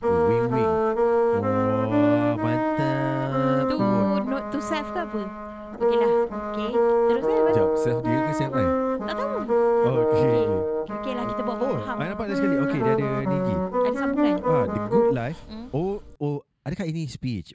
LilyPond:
\new Staff \with { instrumentName = "bassoon" } { \time 4/4 \tempo 4 = 127 ais4 a4 ais4 c'4 | d'4 dis'2 c'4 | g4 gis2.~ | gis16 ais4 gis4 ais4 dis8.~ |
dis4 dis'4 c'4 gis4 | ais4 dis2 gis4~ | gis2 cis'4 a8 gis8 | fis4 b8 cis'8 d'8 b8 gis8 ais8 | }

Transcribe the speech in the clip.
Wing wing. Oh, mantap. Tu note to self ke apa? Okay lah. Okay, teruskan lepas. Sekejap, self dia ke self I? Tak tahu. Oh, okay. Okay. okay. Okay lah, kita buat Oh, faham. I nampak dah sekali. Okay, Ah. dia ada ni lagi. Ada sambungan. Ah, the good life. Hmm. Oh, oh, adakah ini speech?